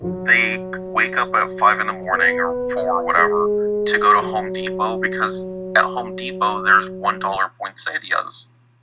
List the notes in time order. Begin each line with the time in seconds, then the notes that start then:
0.02 F#3
2.11 B3
3.15 G#3
4.19 F#3